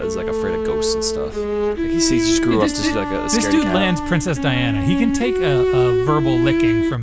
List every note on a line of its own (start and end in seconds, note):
0.00 1.30 A3
1.32 1.75 G#3
1.77 2.58 E4
2.58 4.32 D4
4.35 5.21 C#4
5.21 6.07 F#4
6.07 6.94 E4